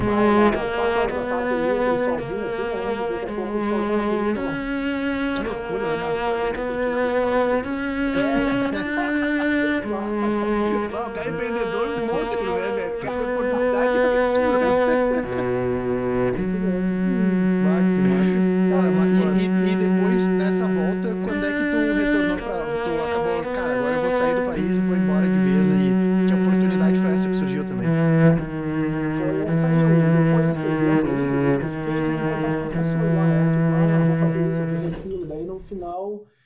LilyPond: \new Staff \with { instrumentName = "cello" } { \time 4/4 \tempo 4 = 55 gis8 ais8 b4 ais4 gis4 | cis'4 ais4 b4 cis'4 | d'4 gis4 ais2 | b2 b,4 fis4~ |
fis2.~ fis8 d'8~ | d'8 ais4 b4 fis4.~ | fis4. e8 dis4 e4 | dis8 cis8 dis4 e2 | }